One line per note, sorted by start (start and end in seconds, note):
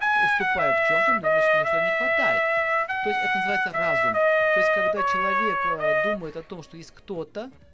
0.00 0.39 G#5
0.39 0.58 F#5
0.58 1.21 E5
1.23 1.64 D#5
1.64 2.88 E5
2.88 3.70 F#5
3.72 4.13 E5
4.13 4.95 D#5
4.95 5.78 C#5
5.78 6.19 D#5